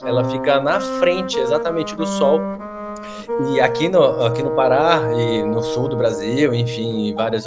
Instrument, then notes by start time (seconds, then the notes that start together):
bassoon
0.00 C3
0.67 C4
1.32 A#3
1.65 G#3
1.96 G3
2.58 G#3
3.27 A#3
3.91 D#3